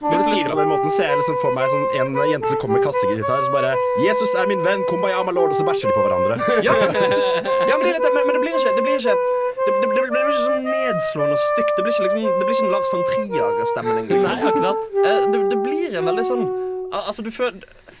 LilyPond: \new Staff \with { instrumentName = "saxophone" } { \time 4/4 \tempo 4 = 113 d'4 g'4 b'4 c''4 | b'8 a'8 g'8 b'8 cis''4 b'4~ | b'2 g'4 c''4 | d''8 c''8 b'4 c''4 b'4 |
c''4 b'4 c''4 d''4 | dis''4 d''2 c''4~ | c''4 ais'4 a'8 g'8 a'4 | g'2 fis'2 | }